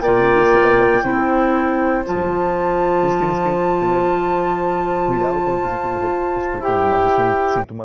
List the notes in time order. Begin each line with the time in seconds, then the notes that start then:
0.00 A#3 F4 D5 G5
1.03 C4 E4 C5
2.04 F3 F4 A5
5.61 F4
6.59 E4 G4 G5